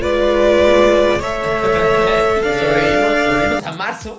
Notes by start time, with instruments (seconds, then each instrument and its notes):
0.00 cello G#3, viola F4, violin B4 D5
1.18 cello A3, viola A4, violin C#5 E5
2.42 cello D4, violin D5 F5